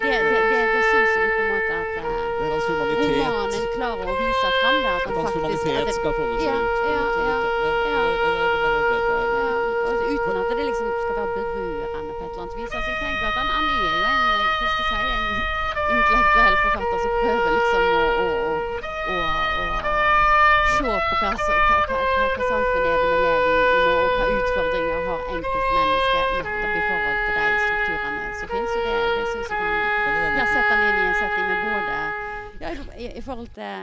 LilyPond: \new Staff \with { instrumentName = "oboe" } { \time 4/4 \tempo 4 = 59 a'2 ais'2 | c''4 ais'2.~ | ais'1~ | ais'8 dis''2. d''8~ |
d''8 ais'2 dis''4 d''8~ | d''8 e''8 d''8 c''8 b'2~ | b'4 c''4 gis'2 | ais'4 gis'2. | }